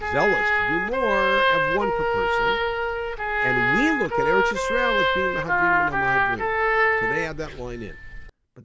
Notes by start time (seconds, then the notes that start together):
0.00 G#4
0.92 C5
1.80 A#4
3.17 G#4
4.10 A#4
4.54 C5
5.47 F4
5.90 G4
6.38 A4